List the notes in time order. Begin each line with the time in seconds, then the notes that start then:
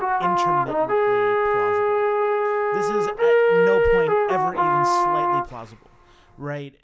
0.00 F#4
0.21 F4
0.68 D#4
0.88 G#4
3.18 A#4
4.08 G#4
4.29 F#4
4.56 F4